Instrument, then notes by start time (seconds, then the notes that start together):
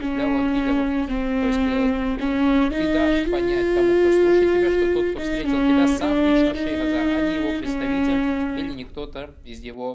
viola
0.00 C#4
1.08 C4
2.20 C#4
2.71 D#4
3.25 F4
5.17 D#4
5.43 C#4
6.00 D4
6.54 D#4
7.63 C#4